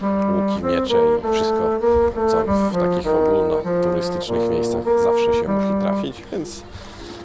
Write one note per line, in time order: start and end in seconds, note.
0.00 0.61 G3
0.61 0.88 C4
0.88 1.18 A#3
1.22 1.80 A3
1.80 2.10 A#3
2.15 2.45 A3
2.45 2.72 G3
2.72 3.02 F3
3.02 3.63 D#3
3.64 4.24 F3
4.26 4.84 A#2
4.84 5.44 A#3
5.45 6.06 G3